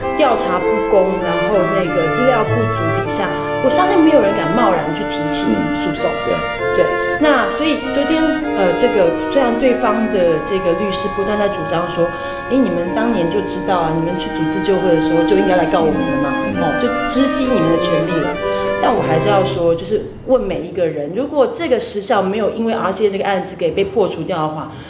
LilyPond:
<<
  \new Staff \with { instrumentName = "violin" } { \time 4/4 \tempo 4 = 98 c''2 d''8 e''8 f''4 | e''4 d''2 e''8. f''16~ | f''1~ | f''8. fis''4 f''4 dis''4 gis''16~ |
gis''1~ | gis''2. g''4~ | g''2 gis''4 g''8 f''8 | dis''4 d''8 dis''16 f''16 d''4 c''4 | }
  \new Staff \with { instrumentName = "saxophone" } { \time 4/4 g'4 a'4. cis''8 d''4 | cis''4 a'2.~ | a'4.~ a'16 d''4 c''4 d''16~ | d''8. dis''4 ais'2 dis''16~ |
dis''8. cis''2.~ cis''16~ | cis''4 ais'2.~ | ais'2 c''4 d''4~ | d''8 c''4 b'16 a'16 b'4 g'4 | }
  \new Staff \with { instrumentName = "cello" } { \time 4/4 e'2 f'8 g'8 a'4~ | a'8 g'8 f'2 e'8. d'16~ | d'4.~ d'16 ais'4 f'4 ais'16~ | ais'4~ ais'16 dis'8 gis'4 fis'4~ fis'16~ |
fis'8. f'2.~ f'16~ | f'2. dis'4~ | dis'2. d'4 | dis'8 g'8 gis'8 d'8 g'8 f'8 e'4 | }
  \new Staff \with { instrumentName = "tuba" } { \time 4/4 c'8 b8 a8 g8 f8 e8 d4 | a,4 d4 d'4 cis'8. d'16~ | d'4.~ d'16 ais4 a4 ais16~ | ais8. c'4 d'4 dis'4 c'16~ |
c'8. cis'2.~ cis'16~ | cis'4 d'2 dis'4~ | dis'4 d'4 c'4 b4 | c'4 f4 g4 c4 | }
>>